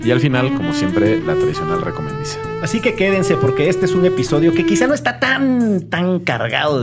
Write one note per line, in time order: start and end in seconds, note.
0.00 0.30 E4
0.30 0.60 C#4
0.60 0.91 D4
0.91 1.21 E4
1.21 1.52 F#4
1.54 1.84 G4
1.84 3.06 A4
3.06 3.64 G4
3.64 4.25 F#4
4.29 4.90 E4